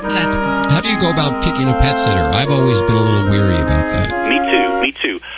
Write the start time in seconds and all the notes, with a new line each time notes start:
0.00 G3 D#4 A#4 D#5
0.39 C#4
0.82 G#3 C4 G#4
1.21 A#4
1.61 A3 C5 F5
2.42 A#3 F4 A#4 C#5
3.21 C4 D#4 D#5
3.65 G#4
4.06 C#4 F4 F5
4.45 F#4 A#4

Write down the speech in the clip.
Well, that's good. How do you go about picking a pet sitter? I've always been a little weary about that. Me too, me too.